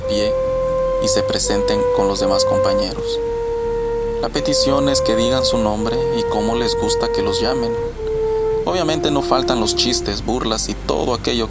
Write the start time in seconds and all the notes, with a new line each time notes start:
0.00 C5
1.43 B4
2.15 C5
2.87 A#4
4.34 C5
5.77 A#4
7.95 A4
8.68 F4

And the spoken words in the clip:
pie y se presenten con los demás compañeros. La petición es que digan su nombre y cómo les gusta que los llamen. Obviamente no faltan los chistes, burlas y todo aquello